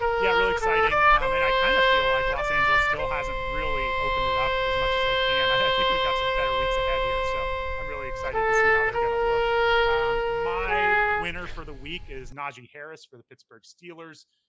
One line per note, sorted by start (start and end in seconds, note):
0.00 0.59 A#4
0.61 0.90 A4
0.90 1.20 D5
1.20 2.36 C5
2.36 2.96 D5
2.98 8.32 C5
8.33 8.92 A4
8.93 10.68 A#4
10.68 11.28 G#4